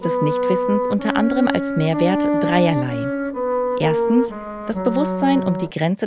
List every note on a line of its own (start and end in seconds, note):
0.00 0.95 B3
0.97 1.90 C#4
1.90 2.85 D4
2.86 3.33 C#4
3.33 3.80 B3
3.80 4.28 A#3
4.29 4.73 G#3
4.73 5.68 F#3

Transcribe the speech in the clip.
des Nichtwissens unter anderem als Mehrwert dreierlei. Erstens, das Bewusstsein um die Grenze